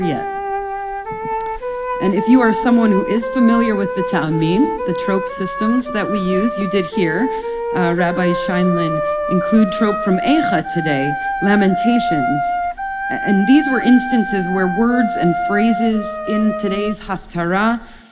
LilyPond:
\new Staff \with { instrumentName = "flute" } { \time 4/4 \tempo 4 = 113 g'2 a'4 b'4 | a'4 b'4 c''4 b'4 | a'4 b'4 cis''4 d''4~ | d''4 a'4 ais'4 c''4 |
d''2 dis''4 f''4 | g''2 f''2 | g''1 | f''2 dis''2 | }